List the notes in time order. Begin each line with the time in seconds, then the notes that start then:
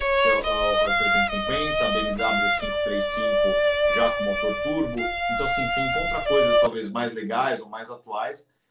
0.00 C#5
0.43 D#5
0.87 F5
1.28 D#5
2.18 F5
2.59 D5
4.97 F5
6.25 D5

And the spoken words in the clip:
que é o, 350, a BMW 535 já com motor turbo. Então, assim, você encontra coisas talvez mais legais ou mais atuais,